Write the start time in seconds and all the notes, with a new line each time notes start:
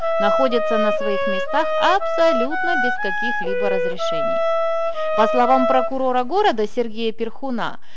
0.00 E5
0.49 D#5
0.98 C#5
1.46 D#5
1.99 E5
2.49 F#5
2.97 G#5
3.44 B4
3.98 E5
4.93 D#5
5.41 E5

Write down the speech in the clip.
находятся на своих местах абсолютно без каких-либо разрешений. По словам прокурора города Сергея Перхуна,